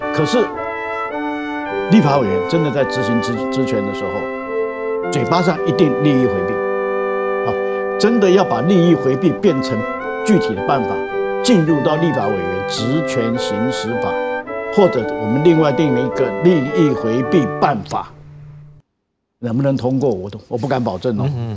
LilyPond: <<
  \new Staff \with { instrumentName = "trumpet" } { \time 4/4 \tempo 4 = 108 d''4 e''4 fis''4 g''4 | fis''4 d''4 e''2~ | e''4 f''4 d''2~ | d''1~ |
d''4 e''4 fis''4 g''4~ | g''4 a''4 g''4 e''4 | fis''4 g''4 e''4 fis''4~ | fis''4 e''4. d''4. | }
  \new Staff \with { instrumentName = "horn" } { \time 4/4 a'2. b'4 | a'4 g'2. | a'2 g'2~ | g'1~ |
g'2 a'4 g'4 | b'4 d''8. c''16 b'4 c''4~ | c''4 b'4 a'2 | b'2 a'2 | }
  \new Staff \with { instrumentName = "trombone" } { \time 4/4 fis'4 e'4 d'2 | c'4 d'4 c'2~ | c'2 b2~ | b1~ |
b4 c'2 d'4 | g'4. fis'8 g'2 | a'4 d'4 e'4 d'4~ | d'2 cis'4 fis'4 | }
  \new Staff \with { instrumentName = "tuba" } { \time 4/4 d'4 cis'4 d'4 g4 | a4 b4 c'2 | a4 f4 g2~ | g1~ |
g4 c'8 b8 a4 b4 | g4 d4 g4 c'4 | b8 a8 b4 cis'4 d'8 cis'8 | b8 a8 g4 a4 d4 | }
>>